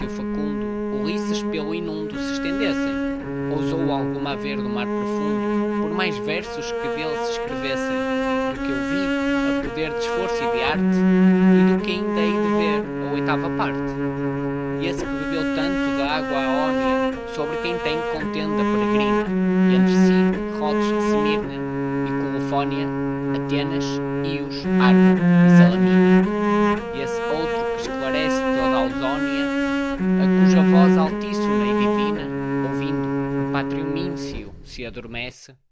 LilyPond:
\new Staff \with { instrumentName = "cello" } { \time 4/4 \tempo 4 = 56 gis2 cis'4 cis4 | gis2 ais4 c'4 | cis'4 ais4 fis4 gis4 | cis2 cis'4 c'4 |
ais4 gis4 fis4 gis4 | cis2. fis8 f8 | fis8 gis8 ais4 c'4 cis'4 | fis4 gis4 cis2 | }